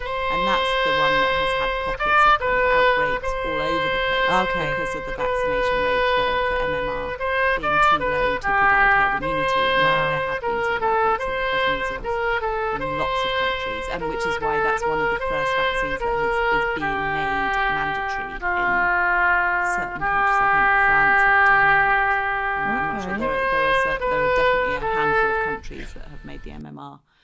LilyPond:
\new Staff \with { instrumentName = "oboe" } { \time 4/4 \tempo 4 = 75 c''2~ c''8 d''8 b'4 | c''2~ c''8 b'4.~ | b'4 c''8 d''8 b'8 g'4 c''8~ | c''4 ais'8 a'8 c''4 ais'8 a'8 |
c''4. ais'8 a'8 ais'8 c''4 | ais'4 g'2 f'4~ | f'4 g'2.~ | g'4 c''4 b'4 a'4 | }